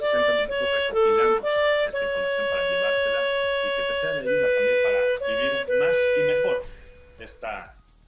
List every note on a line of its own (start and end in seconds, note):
0.00 0.47 D5
0.48 0.92 C#5
0.92 1.40 A4
1.42 1.89 D5
1.92 4.24 C#5
4.24 5.19 B4
5.20 5.67 C#5
5.67 6.61 B4